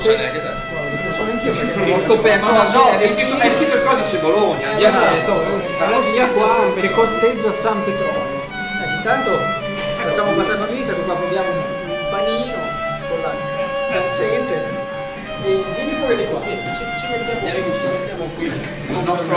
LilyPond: \new Staff \with { instrumentName = "violin" } { \time 4/4 \tempo 4 = 106 e''1 | fis''4 dis''4 cis''4 dis''4 | e''2 cis''4 b'4 | e''4 cis''2 fis''4 |
e''4 d''2 cis''4~ | cis''4 d''4 e''4 cis''4~ | cis''2. dis''4~ | dis''4 f''2 cis''4 | }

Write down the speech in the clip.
sai neanche te. No, non so neanche io perché l'ho scoperto. No, no, è scritto, hai scritto il codice Bologna, Eh, insomma, è la via qua che costeggia San Petronio. Ecco, intanto facciamo passare la valigia, qua vediamo un, un panino con la carsente e vieni pure di qua. Ci, ci mettiamo, ci mettiamo qui. Il nostro